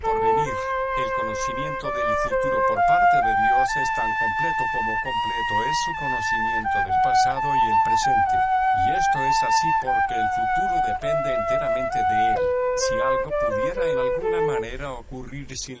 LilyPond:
\new Staff \with { instrumentName = "flute" } { \time 4/4 \tempo 4 = 131 a'4 c''2. | d''4 c''4 f''4 g''4 | a''2. ais''4~ | ais''4 a''4. g''8 fis''4 |
a''4. g''8 fis''4. g''8 | a''4. g''8 fis''2 | e''2 fis''4 b'4 | c''4 d''8 c''8 b'4 a'4 | }